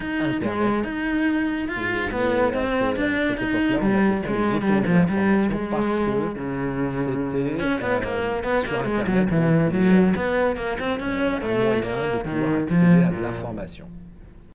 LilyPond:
\new Staff \with { instrumentName = "cello" } { \time 4/4 \tempo 4 = 142 dis'4 gis4 dis'2 | f'4 b4 c'4 d'4 | dis'4 g4 gis4 g8 f8 | g4 gis2 cis4~ |
cis2 cis'8 b8 ais4 | b8 ais8 gis8 fis8 e4 fis4 | b4 ais8 c'8 cis'4 a4 | ais4 dis4 f4 ais,4 | }